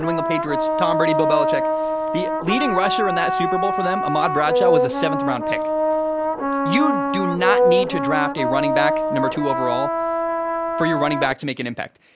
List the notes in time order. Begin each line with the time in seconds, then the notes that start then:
0.00 E4
0.48 D#4
2.48 F#4
4.44 B3
4.90 C#4
5.39 D#4
6.39 C#4
7.37 B3
7.87 C#4
8.36 D#4
9.34 E4